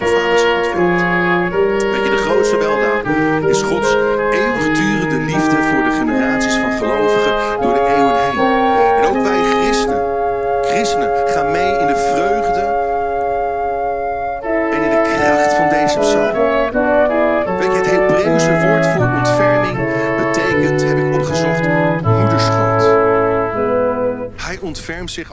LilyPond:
<<
  \new Staff \with { instrumentName = "flute" } { \time 4/4 \tempo 4 = 79 cis''2. c''4 | ais'4 c''4 ais'2 | dis''2 f''4 g''4 | gis''4 f''2.~ |
f''2. e''4 | fis''4 e''4 d''4 cis''8 d''8 | e''4 d''4 cis''4 b'4~ | b'4 a'2 b'4 | }
  \new Staff \with { instrumentName = "oboe" } { \time 4/4 ais'4 gis'4 ais'4. gis'8 | g'8 ais'4 gis'4. g'4 | gis'4 c''4 cis''2 | dis''4 cis''2.~ |
cis''2. a'4~ | a'4 b'8 cis''8 fis'8 gis'8 a'4 | gis'4 fis'8 gis'8 a'2 | gis'4 e'2. | }
  \new Staff \with { instrumentName = "horn" } { \time 4/4 f'2 dis'2~ | dis'1~ | dis'4 gis'2 ais'4 | gis'1~ |
gis'2. e'4 | d'4. cis'8 d'8 e'8 fis'4 | b8 cis'8 d'4 e'4 fis'4 | e'8 d'8 cis'2 b4 | }
  \new Staff \with { instrumentName = "tuba" } { \time 4/4 ais4 f4 g4 gis4 | dis8 g8 gis4 dis4 dis'4 | c'4 gis4 cis'4 c'8 ais8 | c'4 cis'2.~ |
cis'1 | d'4 gis8 ais8 b4 fis4 | e4 b,4 cis4 d4 | e4 a,4 a4 gis4 | }
>>